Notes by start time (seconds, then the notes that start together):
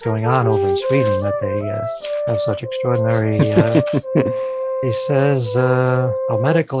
0.01 A#4
0.21 A4
0.41 G4
0.81 C5
1.21 D5
1.41 C5
1.60 E5
2.01 D5
2.62 C5
3.23 D5
4.02 C5
5.43 B4
5.85 C5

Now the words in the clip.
going on over in Sweden that they uh, have such extraordinary. Uh, he says, uh, a medical